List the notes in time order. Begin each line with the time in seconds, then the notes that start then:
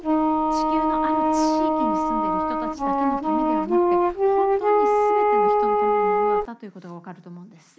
0.00 D#4
2.75 C#4
3.20 D#4
3.65 F4
4.14 G4
4.59 G#4